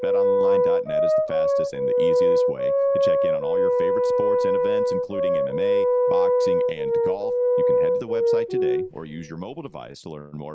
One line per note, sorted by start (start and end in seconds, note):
0.00 0.85 B4
0.85 1.28 D#5
1.28 1.70 C#5
1.72 2.55 B4
2.55 3.40 C#5
3.40 5.09 B4
5.09 5.49 C#5
5.49 6.76 B4
6.76 7.18 A#4
7.20 8.04 B4
8.07 8.48 A#4
8.48 8.91 F#4